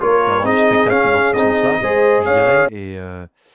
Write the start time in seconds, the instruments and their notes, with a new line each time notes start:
0.00 tuba A#3, trombone F4, horn A#4, trumpet C#5
0.43 tuba C4, trombone D#4, horn G#4, trumpet D#5
0.89 tuba C#4, trombone C#4, trumpet F5
1.33 tuba C4, trombone D#4, trumpet D#5
1.81 tuba G#3, trombone G#4, horn C5
2.24 tuba C#4, horn C#5, trumpet F5